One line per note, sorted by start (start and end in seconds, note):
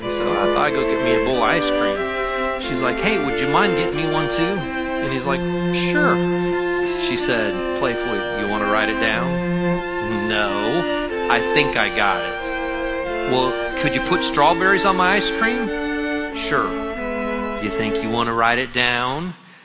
0.00 0.64 G#3
0.00 0.67 F4
0.00 0.65 B4
0.00 0.65 D5
0.64 1.29 A3
0.64 1.32 E4
0.64 1.31 A4
0.64 1.30 C5
1.31 1.97 B3
1.31 1.95 D4
1.31 2.62 G4
1.31 1.95 D5
1.95 3.25 C4
1.95 2.61 C4
1.95 2.61 E5
2.61 3.26 A3
2.61 2.95 F4
2.61 3.92 F5
2.95 3.28 G4
3.27 3.60 D4
3.27 4.58 F4
3.27 3.92 A4
3.60 3.93 C4
3.92 4.56 A#3
3.92 4.56 D5
3.92 5.24 G5
4.56 5.21 C4
4.56 5.24 E4
4.56 7.17 C5
5.23 6.51 F3
5.23 8.50 F4
5.23 7.83 A5
6.51 6.84 F4
6.85 7.18 E4
7.18 7.51 D4
7.18 8.49 D5
7.51 7.82 C4
7.82 8.48 A#3
7.82 9.14 G5
8.49 9.13 C4
8.49 9.15 E4
8.49 10.45 C5
9.13 9.78 F3
9.13 12.41 F4
9.13 10.44 A5
9.78 10.43 F4
10.46 11.10 D4
10.46 11.09 D5
10.46 11.09 A#5
11.09 11.75 C4
11.09 11.74 A4
11.09 11.74 A5
11.74 13.07 A#3
11.74 12.38 D5
11.74 13.04 G5
12.38 13.05 E4
12.38 13.36 C5
13.04 13.38 A3
13.04 13.70 F4
13.04 13.36 F5
13.37 13.71 A#3
13.37 13.69 D5
13.37 14.36 G5
13.70 14.37 C4
13.70 15.65 E4
13.70 14.03 C5
14.03 14.35 A#4
14.35 15.68 C#4
14.35 16.96 A4
14.35 15.01 A5
15.01 15.66 G5
15.65 16.29 D4
15.65 16.32 D4
15.65 16.31 F#5
16.29 16.97 A3
16.29 16.93 C#4
16.29 18.29 E5
16.93 17.62 G#3
16.93 17.59 B3
16.93 17.62 B4
17.62 18.28 A3
17.62 18.27 C#4
17.62 18.29 A4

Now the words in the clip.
He said, I thought I'd go get me a bowl of ice cream. She's like, Hey, would you mind getting me one too? And he's like, Sure. She said playfully, You want to write it down? No, I think I got it. Well, could you put strawberries on my ice cream? Sure. You think you want to write it down?